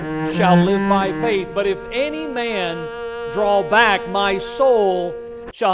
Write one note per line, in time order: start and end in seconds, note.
0.00 0.34 D#3
0.34 0.66 F3
0.66 1.00 G3
1.04 1.34 D#3
1.34 5.47 A#3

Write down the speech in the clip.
shall live by faith, but if any man draw back, my soul shall